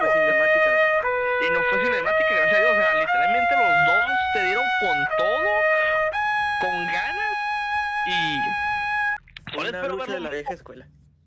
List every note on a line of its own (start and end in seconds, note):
0.00 1.02 D#5
1.03 2.04 B4
2.04 3.06 D#5
3.06 4.06 F5
4.06 5.08 F#5
5.09 6.11 D#5
6.12 9.17 G#5